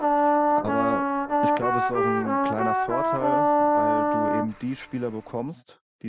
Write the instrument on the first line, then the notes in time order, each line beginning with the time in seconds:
trombone
0.00 D4
0.66 C#4
1.28 D4
1.61 F#4
1.94 G4
2.25 C#4
2.58 F#4
2.89 E4
3.20 D4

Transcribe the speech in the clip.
Aber ich glaube, es ist auch ein kleiner Vorteil, weil du eben die Spieler bekommst, die